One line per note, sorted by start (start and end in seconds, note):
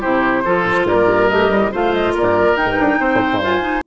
0.00 0.45 C3
0.00 0.44 E4
0.00 0.43 G4
0.00 0.86 C5
0.44 0.87 F3
0.44 1.29 F4
0.44 0.86 A4
0.87 1.30 A#3
0.87 1.71 A#4
0.87 1.29 D5
1.29 1.49 A3
1.29 1.72 G4
1.29 1.71 D#5
1.49 1.71 G3
1.71 2.14 A3
1.71 2.56 F4
1.71 2.13 C5
1.71 1.93 F5
1.93 2.15 D#5
2.13 2.56 A#3
2.13 2.98 A#4
2.13 2.56 D5
2.56 2.77 D#4
2.56 3.41 D#4
2.56 3.41 G5
2.80 2.99 D4
2.99 3.42 C4
2.99 3.81 C5
3.41 3.61 F4
3.41 3.81 F4
3.41 3.81 G#5
3.61 3.81 D#4